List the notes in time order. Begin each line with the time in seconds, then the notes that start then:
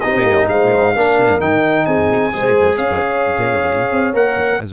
0.00 C4 D#4 G4 D#5
0.23 A#3
0.47 G#3 C5 F5
0.95 A#3 D4 A#4
1.40 D#3 D#4 G5
1.85 C4 G#4 G#5
2.32 G#3 G#4 C5
2.76 C#4 C#5 F5
3.91 C4
4.13 A#3 A#4 F#5